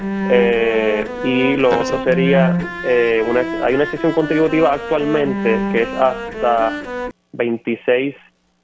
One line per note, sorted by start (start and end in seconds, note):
0.00 0.53 G3
0.54 1.06 A3
1.06 1.59 B3
1.61 2.07 C4
2.07 2.60 F3
2.62 3.14 F4
3.14 3.67 E4
3.72 3.96 F4
3.96 4.20 E4
4.20 4.46 D4
4.47 4.73 C4
4.73 4.99 A#3
4.99 5.24 A3
5.24 5.77 G3
5.79 6.06 C4
6.06 6.32 A#3
6.32 6.58 A3
6.58 6.84 D4
6.84 7.11 B3